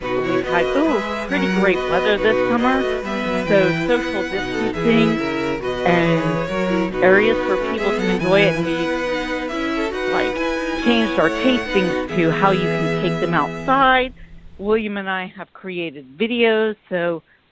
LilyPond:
<<
  \new Staff \with { instrumentName = "violin" } { \time 4/4 \tempo 4 = 139 b'8 cis''8 dis''4 e''4 fis''4 | dis''4 b'4 dis''4 e''4 | g''4 fis''2 e''4~ | e''4 dis''4 cis''2 |
b'2 e''8 fis''8 gis''4 | fis''2 e''4 fis''4 | gis''2 fis''2 | e''1 | }
  \new Staff \with { instrumentName = "violin" } { \time 4/4 fis'4 b'2 ais'4 | b'4 fis'4 b'2~ | b'2~ b'8 a'8 gis'4 | ais'4 b'2 ais'4 |
fis'2 gis'8 a'8 b'4~ | b'2~ b'8 a'8 b'4~ | b'4 cis''2 b'8 fis'8 | gis'1 | }
  \new Staff \with { instrumentName = "viola" } { \time 4/4 dis'8 e'8 fis'4 gis'4 cis'8 fis'8~ | fis'4 dis'4 fis'4 b4 | e'2 dis'4 e'4~ | e'4 fis'4 gis'4 fis'8 e'8 |
dis'4. cis'8 b4 e'4~ | e'4 dis'4 e'4 fis'4 | e'2. dis'4 | b1 | }
  \new Staff \with { instrumentName = "cello" } { \time 4/4 b,4 b8 ais8 gis4 fis4 | b4 b,4 b8 a8 g8 fis8 | e4 b4 b,4 e4 | cis4 b,4 e4 fis4 |
b,4 b8 a8 gis8 fis8 e4 | b2 cis'4 dis'4 | e'8 dis'8 cis'8 b8 a4 b4 | e1 | }
>>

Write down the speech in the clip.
We've had Ooh. pretty great weather this summer, so social distancing and areas for people to enjoy it and we've like changed our tastings to how you can take them outside. William and I have created videos so